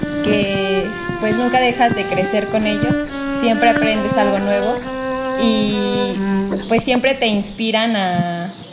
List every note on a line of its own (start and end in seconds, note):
0.00 0.44 D4
0.45 0.83 G4
0.83 1.70 F4
1.71 2.59 G4
2.64 3.08 D4
3.08 3.51 C#4
3.51 3.93 D4
3.93 4.37 C4
4.38 4.82 B3
4.83 5.71 C4
5.71 6.14 B3
6.14 6.58 G3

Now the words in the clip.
que pues nunca dejas de crecer con ellos, siempre aprendes algo nuevo y pues siempre te inspiran a,